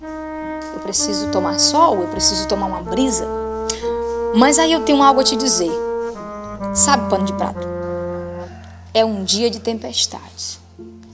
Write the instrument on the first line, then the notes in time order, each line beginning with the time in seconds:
bassoon
0.00 D#4
0.97 D4
1.90 D#4
2.84 A3
3.80 A#3
4.70 A3
5.65 A#3
6.13 G#3
6.58 G3
7.53 F3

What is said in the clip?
Eu preciso tomar sol, eu preciso tomar uma brisa. Mas aí eu tenho algo a te dizer. Sabe, pano de prato? É um dia de tempestades.